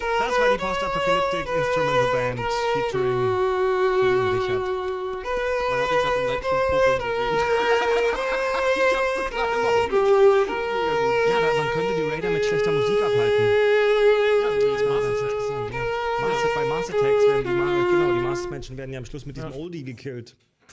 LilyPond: \new Staff \with { instrumentName = "violin" } { \time 4/4 \tempo 4 = 103 ais'8 b'8 cis''4. b'4. | ais'4 fis'2.~ | fis'4 b'2 c''4 | ais'2 c''2 |
ais'4 g'4 ais'2~ | ais'4 gis'2.~ | gis'2. ais'4~ | ais'4 gis'4 f'2 | }